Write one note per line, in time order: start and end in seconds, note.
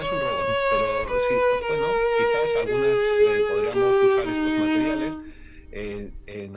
0.00 1.06 C#5
1.08 1.61 B4
1.61 2.65 A#4
2.65 3.71 G#4
3.73 4.24 G4
4.24 5.30 D#4